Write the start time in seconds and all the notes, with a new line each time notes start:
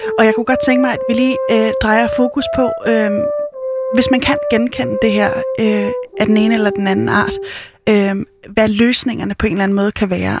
0.00 A4
0.49 D5
0.94 C5
1.89 D5
2.38 E5
2.82 D5
3.52 C5
4.23 D5
4.72 C5
5.62 B4
6.12 G4